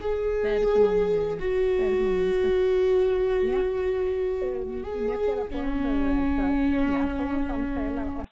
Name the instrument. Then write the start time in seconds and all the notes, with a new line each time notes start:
viola
0.00 G#4
1.39 F#4
4.83 G#4
5.49 C#4